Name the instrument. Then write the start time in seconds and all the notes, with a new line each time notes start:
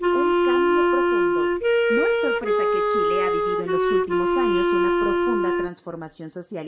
clarinet
0.00 F4
1.60 A#4
2.43 G#4
3.64 F#4
4.07 F4